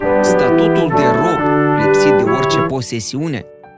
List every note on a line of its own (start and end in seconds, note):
0.00 0.25 G3
0.00 0.89 B3
0.00 0.45 D4
0.00 0.89 G4
0.26 0.47 F#3
0.46 0.91 E3
0.46 0.91 E4
0.89 1.36 F#3
0.89 1.35 A3
0.89 1.14 D4
0.89 1.78 A4
1.14 1.36 E4
1.36 1.81 D3
1.36 2.25 D4
1.36 1.81 F#4
1.78 2.24 G3
1.78 2.71 G4
1.78 2.23 B4
2.24 2.47 F#3
2.24 2.70 E4
2.24 2.70 C#5
2.49 2.71 E3